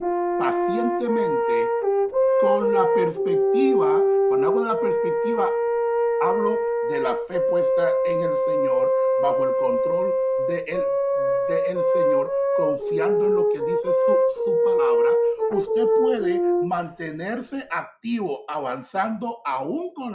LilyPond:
\new Staff \with { instrumentName = "horn" } { \time 4/4 \tempo 4 = 115 f'2 ais'4. g'8 | c''4 ais'4 g'2~ | g'4 ais'2.~ | ais'2 c''2~ |
c''1~ | c''8 cis''2 c''4 cis''8~ | cis''8 gis'4. ais'8 c''4 ais'8~ | ais'4. a'16 g'16 a'4 f'4 | }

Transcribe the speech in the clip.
pacientemente con la perspectiva, cuando hablo de la perspectiva, hablo de la fe puesta en el Señor bajo el control de él del Señor, confiando en lo que dice su, su palabra, usted puede mantenerse activo, avanzando aún con